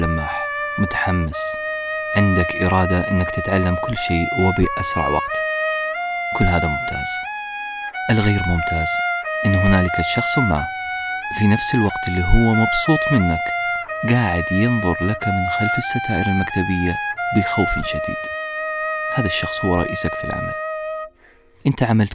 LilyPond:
\new Staff \with { instrumentName = "trumpet" } { \time 4/4 \tempo 4 = 91 d''2 dis''2~ | dis''2 f''4 cis''4 | dis''4 f''4. fis''8 gis''4 | fis''4 f''4 dis''4 f''4 |
fis''4 gis''4 fis''4 f''8 dis''8 | f''4 dis''2 f''4 | g''4 gis''4 f''4 dis''4~ | dis''1 | }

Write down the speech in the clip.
لماح متحمس عندك إرادة أنك تتعلم كل شيء وبأسرع وقت. كل هذا ممتاز. الغير ممتاز أن هنالك شخص ما في نفس الوقت اللي هو مبسوط منك قاعد ينظر لك من خلف الستائر المكتبية بخوف شديد. هذا الشخص هو رئيسك في العمل. أنت عملت